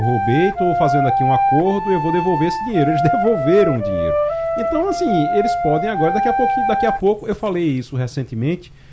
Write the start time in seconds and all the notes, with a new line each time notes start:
0.00 G5
0.55 F5
1.07 G5
1.64 A5
2.73 F5
3.24 E5
3.79 D5
4.29 E5
4.85 F5
5.91 G5